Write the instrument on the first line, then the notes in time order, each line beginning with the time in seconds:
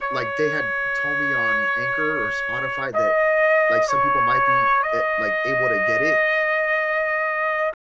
trumpet
0.00 C#5
2.93 D#5
3.88 C#5
4.83 D#5